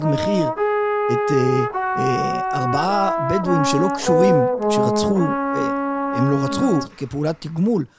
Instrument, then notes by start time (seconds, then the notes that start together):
trombone
0.00 D#4
0.56 G#4
1.73 F#4
2.88 E4
3.44 C#4
4.04 B3
4.57 G#3
5.18 C#4